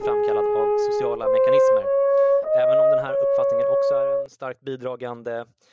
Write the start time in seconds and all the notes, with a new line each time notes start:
0.00 G#4
1.22 C5
1.82 C#5
2.43 D#5
3.06 C#5